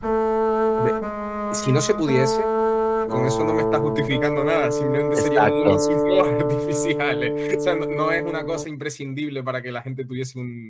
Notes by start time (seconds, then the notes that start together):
0.02 A3
1.00 G#3
2.06 A3
3.06 A2
4.09 D3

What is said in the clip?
Hombre, si no se pudiese, con eso no me está justificando nada, simplemente sería un mundo sin fuegos artificiales. O sea, no, es una cosa imprescindible para que la gente tuviese